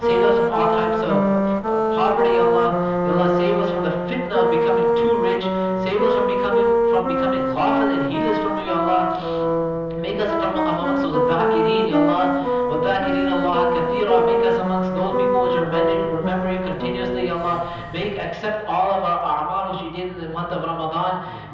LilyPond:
\new Staff \with { instrumentName = "bassoon" } { \time 4/4 \tempo 4 = 111 ais4 a4 g4 a4 | ais4 f2. | ais2 fis4 b4 | ais4 c'4 cis'4 dis'4 |
e'4 e2 e'8 dis'8 | cis'8 b8 a4 d'8 cis'8 b4 | cis'4 b4 ais4 fis4 | b4 e4 fis4 b,4 | }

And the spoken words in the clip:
Save us from all types of, poverty, Allah. Ya Allah, save us from the fitna of becoming too rich. Save us from becoming from becoming ghafil and heedless from you, Allah. Make us from amongst those dhakirin, Ya Allah. Wa Allah kathira. Make us amongst those people which remember, remember you continuously, Ya Allah. Make, accept all of our a'mal which we did in the month of Ramadan.